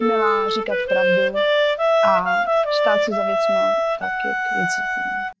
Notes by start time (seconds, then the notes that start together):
0.00 A4
0.69 B4
0.87 C5
1.33 D5
1.77 E5
2.23 F5
2.45 E5
2.64 D5
3.10 E5
3.99 F#5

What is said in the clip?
milá, říkat pravdu a stát si za věcma tak, jak je cítím.